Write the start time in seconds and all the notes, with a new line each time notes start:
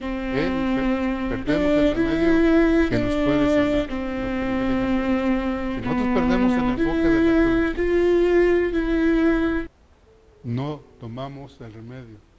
0.00 C4
1.46 D4
1.95 E4
2.91 D4
3.88 C4
5.83 B3
6.77 E4
7.76 F4
8.72 E4